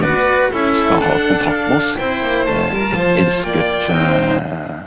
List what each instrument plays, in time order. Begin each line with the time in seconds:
0.00 double bass B3, cello F#4, violin B4, oboe D5
0.50 double bass C#4, cello E4, violin A4, oboe E5
0.98 double bass D4, cello D4, oboe F#5
1.49 oboe F5
1.97 double bass C4, cello E4, violin C5, oboe G5
2.22 double bass A#3
2.45 double bass A3, cello F4, oboe A5
2.69 double bass G3, violin A#4
2.94 double bass F3, violin C5
3.42 double bass A#3, violin D5, oboe G5
3.92 double bass C4, cello D#4, violin C5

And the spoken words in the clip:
de skal ha kontakt med oss. Eh, et elsket eh,